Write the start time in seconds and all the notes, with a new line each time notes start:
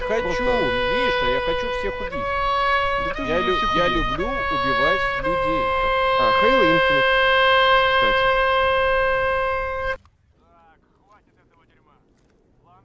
0.00 B4
2.11 C#5
3.14 D#5
4.18 C#5
5.22 C5